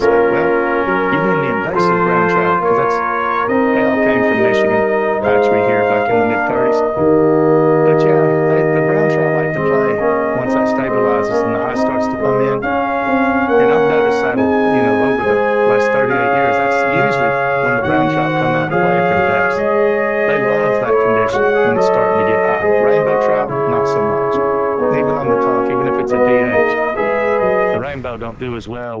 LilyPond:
<<
  \new Staff \with { instrumentName = "trumpet" } { \time 4/4 \tempo 4 = 69 ais'2 c''4 cis''4 | dis''2 f''4. dis''8~ | dis''1~ | dis''2~ dis''8 f''4 fis''8~ |
fis''8 gis''2 f''4.~ | f''8 fis''4 f''4 dis''4. | cis''8 fis''8 dis''2 cis''4~ | cis''2 dis''4 e''8 dis''8 | }
  \new Staff \with { instrumentName = "horn" } { \time 4/4 f'4 ais'4 a'4 ais'4~ | ais'8 gis'8 ais'4 c''4 ais'4 | g'2. gis'4~ | gis'2.~ gis'8 ais'8~ |
ais'8 gis'4 c''4 cis''4.~ | cis''4 c''8 cis''2 c''8 | cis''2 c''4 gis'4~ | gis'4 fis'4. gis'16 ais'16 b'4 | }
  \new Staff \with { instrumentName = "trombone" } { \time 4/4 cis'2 f'2 | dis'2. d'4 | ais2. c'8 cis'8 | dis'8 c'8 cis'8 dis'8 c'8 cis'4.~ |
cis'8 dis'4 gis'2~ gis'8~ | gis'8 fis'4 gis'2~ gis'8 | e'8 fis'16 gis'16 a'4 gis'8 fis'8 e'4~ | e'8 dis'8 cis'4 b8 dis'8 gis'4 | }
  \new Staff \with { instrumentName = "tuba" } { \time 4/4 ais4 fis4 f4 ais4 | c'4 g4 gis4 ais4 | dis2. gis8 ais8 | c'8 gis8 ais8 c'8 gis8 cis'8 c'8 ais8~ |
ais8 c'4 gis4 cis'4 cis8~ | cis8 dis4 f8 fis8 gis4. | a8 gis8 fis4 gis4 cis4 | cis'8 b8 ais4 b8 ais8 gis8 fis8 | }
>>